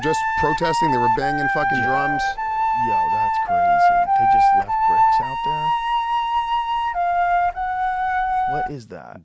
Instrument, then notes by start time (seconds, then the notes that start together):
flute
0.00 A5
0.60 A#5
0.88 A5
1.20 G5
2.35 A5
3.47 F5
4.05 G5
4.67 A5
5.21 A#5
6.93 F5
7.53 F#5